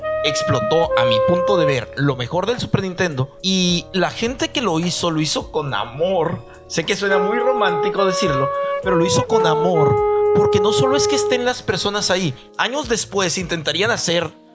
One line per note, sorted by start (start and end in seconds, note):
0.00 0.87 D#5
0.87 1.75 C5
1.75 7.05 C#5
7.05 7.93 G#4
7.93 8.82 C#5
8.82 9.26 B4
9.26 9.71 A4
9.71 11.47 G#4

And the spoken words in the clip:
explotó, a mi punto de ver, lo mejor del Super Nintendo. Y la gente que lo hizo, lo hizo con amor. Sé que suena muy romántico decirlo, pero lo hizo con amor. Porque no solo es que estén las personas ahí. Años después intentarían hacer